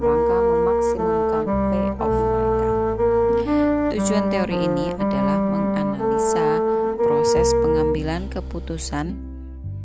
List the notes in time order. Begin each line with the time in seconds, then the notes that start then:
0.00 A#3
0.96 A3
1.45 G3
1.98 A3
2.96 A#3
3.44 D4
3.96 G3
4.49 F3
4.97 G3
5.98 A3
6.97 A#3